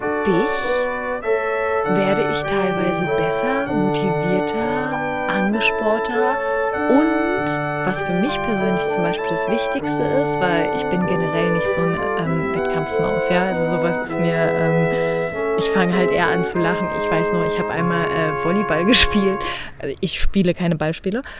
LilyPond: <<
  \new Staff \with { instrumentName = "trumpet" } { \time 4/4 \tempo 4 = 98 d''2 e''4 fis''4 | g''2 fis''2 | g''4 a''2 fis''4~ | fis''4 g''2 a''8 g''8 |
fis''2 d''2 | e''8 fis''2~ fis''8 e''4~ | e''4. dis''8 e''8 fis''8 c''4~ | c''4 cis''2. | }
  \new Staff \with { instrumentName = "horn" } { \time 4/4 a'4 b'4 cis''4 d''4~ | d''4 cis''4 a'2 | b'4 a'4 cis''4 d''4~ | d''2. cis''4 |
a'2 g'8 b'4 a'8 | g'4 c''4 b'4 gis'4~ | gis'4 a'4 gis'8 fis'8 gis'4~ | gis'1 | }
  \new Staff \with { instrumentName = "trombone" } { \time 4/4 fis'2 a'2 | g'4 e'4 d'2~ | d'4 e'4 a'2~ | a'4 g'8 f'8 e'8 d'8 e'4 |
d'2. g'8 f'8 | e'2 dis'4 b4~ | b4 cis'4 c'8 cis'8 dis'4~ | dis'4 f'2. | }
  \new Staff \with { instrumentName = "tuba" } { \time 4/4 d'8 cis'8 b4 a4 d4 | g8 e8 a4 d4 d'8 cis'8 | b4 cis'4 a4 d'4 | d4 g4 a2 |
d4 d'8 c'8 b8 a8 g4 | c'8 b8 a4 b4 e4~ | e4 a4 gis8 a8 gis4~ | gis4 cis2. | }
>>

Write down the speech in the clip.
dich werde ich teilweise besser, motivierter, angesporter und was für mich persönlich zum Beispiel das Wichtigste ist, weil ich bin generell nicht so eine ähm, Wettkampfsmaus, ja, also sowas ist mir ähm, ich fange halt eher an zu lachen. Ich weiß noch, ich habe einmal äh, Volleyball gespielt. Also ich spiele keine Ballspiele.